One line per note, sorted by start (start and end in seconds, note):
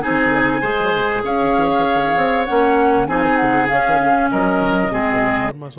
0.00 0.62 C4
0.00 0.61 D#4
0.00 0.60 G#4
0.00 1.23 G#5
0.60 1.23 G#3
0.60 2.46 G#4
0.60 1.22 C5
1.23 2.15 C#4
1.23 3.07 C#5
1.23 2.45 F5
2.16 2.47 C4
2.45 3.07 A#3
2.45 3.07 C#4
2.45 3.06 F#5
3.06 3.68 C4
3.06 3.68 D#4
3.06 4.30 G#4
3.06 3.36 G#5
3.36 3.67 F#5
3.68 4.90 C#4
3.68 4.31 C#4
3.68 4.29 F5
4.30 4.92 F#3
4.30 4.92 A#4
4.30 5.51 D#5
4.90 5.51 G#3
4.90 5.51 C4
4.90 5.51 G#4